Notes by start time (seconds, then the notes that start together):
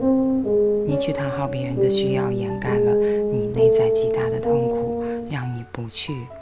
0.00 C4
0.44 G#3
0.88 C#4
1.75 G3
2.66 G#3
3.55 A3
4.43 A#3